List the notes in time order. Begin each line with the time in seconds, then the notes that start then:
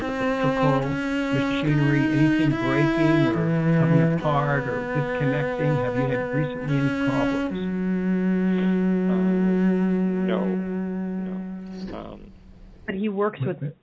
0.00 C4
0.82 C#4
1.67 D#4
2.51 E4
3.34 E3
4.20 B3
6.68 C#4
7.50 F#3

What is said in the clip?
electrical machinery, anything breaking or coming apart or disconnecting? Have you had recently any problems? Um, no, no. Um, but he works with Okay.